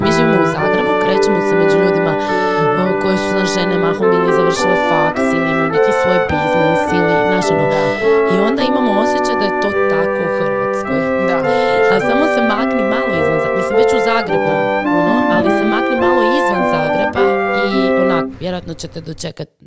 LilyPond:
<<
  \new Staff \with { instrumentName = "trumpet" } { \time 4/4 \tempo 4 = 105 b'4 d''4 b'2 | a'4 b'2 a'8 g'8 | d''4 e''4 fis''4 g''4 | fis''4 e''2 d''4~ |
d''2. e''4 | f''4 g''4 e''2 | f''4 g''4 a''4 g''4 | a''4 g''4 f''4 e''4 | }
  \new Staff \with { instrumentName = "horn" } { \time 4/4 g'4 a'4. g'4. | a'4 g'2 fis'4 | g'8 f'8 e'8 g'8 c''4 b'4 | a'4 b'4 a'8 g'8 fis'4~ |
fis'4 b'2 c''4~ | c''4 d''4 c''2~ | c''4 b'4 d''4. c''8~ | c''4 d''4 c''8 b'8 c''4 | }
  \new Staff \with { instrumentName = "trombone" } { \time 4/4 e'4 d'2.~ | d'2. c'4 | d'4 g'4 a'4 d'4~ | d'2 cis'4 d'4~ |
d'4 g'2. | a'4 g'2. | a'4 d'4 f'4 g'4 | f'4. d'8 g'2 | }
  \new Staff \with { instrumentName = "tuba" } { \time 4/4 e4 fis4 g2 | fis4 g2 a4 | b4 c'4 a4 b8 cis'8 | d'4 g4 a4 b4~ |
b4 g2 c'4 | b8 a8 b4 c'4 ais4 | a4 g4 d'4 e'4 | f'4 b4 g4 c'4 | }
>>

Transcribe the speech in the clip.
mi živimo u Zagrebu, krećemo se među ljudima uh koji su naš žene mahom ili završile faks ili imaju neki svoj biznis ili naš ono. I onda imamo osjećaj da je to tako u Hrvatskoj. Da, A samo se makni malo izvan, mislim već u Zagrebu ono, mhm. ali se makni malo izvan Zagreba i onak, vjerojatno ćete dočekati